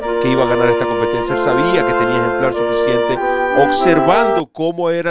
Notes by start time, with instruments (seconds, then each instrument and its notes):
0.00 bassoon A#3, clarinet F4 D5, flute A#4
1.27 bassoon A3, flute C5, clarinet F5
2.53 bassoon A#3, flute A#4, clarinet D5
3.15 bassoon B3, flute G4, clarinet G5
3.50 clarinet D4
3.76 bassoon C4, clarinet E4 E5
4.10 bassoon A#3, clarinet G4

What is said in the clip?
que iba a ganar esta competencia, él sabía que tenía ejemplar suficiente, observando cómo era